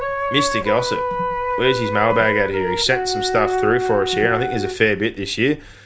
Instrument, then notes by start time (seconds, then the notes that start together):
flute
0.00 C#5
0.64 B4
2.52 A#4
2.86 F#4